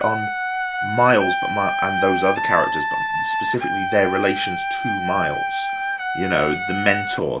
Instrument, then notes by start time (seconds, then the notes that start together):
trumpet
0.00 F#5
1.20 G5
2.36 A5
3.59 G5
5.99 F#5